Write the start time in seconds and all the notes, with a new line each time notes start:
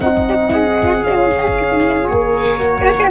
0.00 C4 D#4 D#5 F#5
0.52 G#4
1.03 C#4 C#5 F5
2.08 A#3 A#4 C#5
2.58 F#4